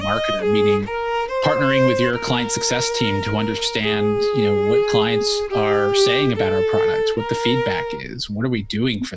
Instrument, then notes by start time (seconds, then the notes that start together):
violin
0.00 D#5
0.40 G#4
0.86 A#4
1.28 C5
2.12 A#4
3.81 G#4
5.50 G4
6.35 A4
7.16 A#4